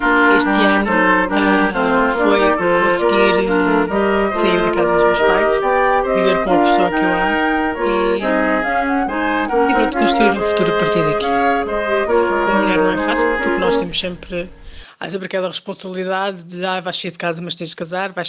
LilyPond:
<<
  \new Staff \with { instrumentName = "flute" } { \time 4/4 \tempo 4 = 139 ais'2 c''4 ais'4 | c''4 d''4 c''4 d''4 | ais'4 dis''2 d''4 | dis''4 g''4 dis''4 f''4 |
g''2 cis''4 dis''4 | f''8 fis''8 gis''4 fis''4 f''4 | dis''2 f''4 dis''4 | cis''2 c''4 ais'8 c''16 cis''16 | }
  \new Staff \with { instrumentName = "oboe" } { \time 4/4 f'4 g'4 a'4 g'4 | f'4. g'8 a'4 ais'4 | f'4 ais'4 c''4 ais'4~ | ais'4 d''4 c''4 ais'4~ |
ais'2. gis'4~ | gis'4 c''4 ais'4 gis'8 ais'8 | c''2 cis''4 c''4 | ais'2 gis'2 | }
  \new Staff \with { instrumentName = "clarinet" } { \time 4/4 d'2 dis'4 d'4 | c'4 d'8 dis'8 f'2 | d'4 g'4 f'2 | g'2. f'4 |
dis'2 f'4 dis'4 | cis'4 dis'4 cis'8 dis'8 f'8 g'8 | gis'2.~ gis'8 g'8 | f'4 dis'2 f'8 cis'8 | }
  \new Staff \with { instrumentName = "bassoon" } { \time 4/4 ais4 g4 fis4 g4 | a4 ais4 f4 ais4~ | ais8 a8 g4 a4 ais4 | dis4 b4 c'4 d'4 |
dis'2 ais4 c'4 | cis'4 gis4 ais8 c'8 cis'4 | gis2 cis'4 gis4 | ais8 gis8 g8 dis8 gis8 ais8 cis'8 ais8 | }
>>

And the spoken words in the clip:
este ano uh, foi conseguir uh, sair da casa dos meus pais, viver com a pessoa que eu amo e, e pronto, construir um futuro a partir daqui. como mulher não é fácil, porque nós temos sempre, há sempre aquela responsabilidade de, ah, vais sair de casa, mas tens de casar, vais